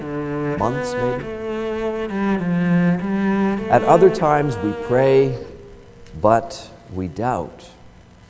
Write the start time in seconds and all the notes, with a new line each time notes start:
0.00 D3
0.59 B3
1.21 A3
2.09 G3
2.39 F3
3.01 G3
3.58 A3
4.21 A#3